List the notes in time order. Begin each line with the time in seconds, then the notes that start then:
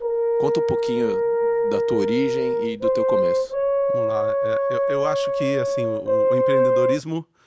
0.00 A#4
2.80 C5
3.50 C#5
6.06 C5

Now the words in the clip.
Conta um pouquinho da tua origem e do teu começo. Vamos lá. É, eu, eu, acho que assim o, o, empreendedorismo